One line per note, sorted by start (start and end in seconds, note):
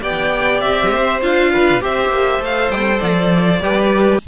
0.00 0.62 B3
0.00 1.20 G4
0.00 0.91 D5
0.00 0.60 G5
0.60 1.21 C4
0.60 1.20 E5
0.91 1.51 C5
1.21 1.81 D4
1.21 1.80 F4
1.21 1.82 F5
1.52 1.82 B4
1.80 2.08 C4
1.80 2.40 G4
1.80 3.62 C5
1.80 2.43 E5
2.08 2.38 A#3
2.39 2.69 A3
2.39 3.60 A4
2.39 2.71 F5
2.69 2.99 G3
2.69 2.99 G5
2.99 3.60 F3
2.99 4.19 D5
3.60 4.19 G3
3.60 4.19 G4
3.60 4.19 B4